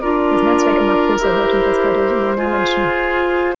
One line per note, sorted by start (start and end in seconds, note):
0.00 1.18 D4
0.00 1.20 F4
0.00 2.36 A#4
0.00 1.18 D5
1.18 2.36 E4
1.18 2.37 G4
1.18 3.55 C5
2.37 3.55 F4
2.37 3.55 G#4